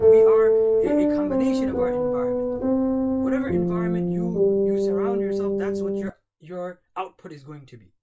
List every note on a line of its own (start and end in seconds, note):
0.00 0.85 A3
0.85 1.29 D4
1.29 1.72 C4
1.74 2.60 B3
2.61 3.48 C4
3.48 4.34 F3
4.34 6.08 G3